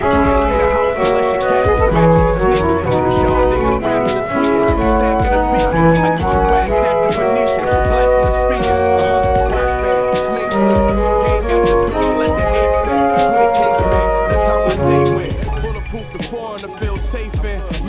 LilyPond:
<<
  \new Staff \with { instrumentName = "flute" } { \time 4/4 \tempo 4 = 126 e''2. dis''4 | cis''2 b'2 | e''2 fis''2 | gis''4 fis''4 e''2 |
dis''2 fis''2 | dis''1 | cis''4 dis''2 f''4~ | f''4 dis''2 cis''4 | }
  \new Staff \with { instrumentName = "horn" } { \time 4/4 cis''4 b'4 cis''4. b'8~ | b'4 ais'4 fis'2 | e'8 fis'8 gis'4 cis''4 b'4~ | b'4 ais'4 b'4 cis''4 |
b'2 cis''2 | b'2 cis''4 b'4 | ais'4 gis'8 ais'8 c''4 cis''4~ | cis''2 c''4 gis'4 | }
  \new Staff \with { instrumentName = "saxophone" } { \time 4/4 gis'2 fis'4. gis'16 a'16 | gis'4 fis'8 e'8 dis'4. cis'8 | b4 e'2 dis'4 | e'8 dis'8 cis'4 gis'4 fis'4~ |
fis'1~ | fis'2 ais'4 gis'4 | f'4 dis'4 gis'2 | ais'2 gis'8. fis'16 f'4 | }
  \new Staff \with { instrumentName = "double bass" } { \time 4/4 cis'4 gis4 ais4 b4 | e4 fis4 b,4 b8 a8 | gis4 cis'4 a4 b4 | e4 fis4 gis4 ais4 |
b2 ais2 | b2 g4 gis4 | ais4 c'4 gis4 cis'8 c'8 | ais8 gis8 fis4 gis4 cis4 | }
>>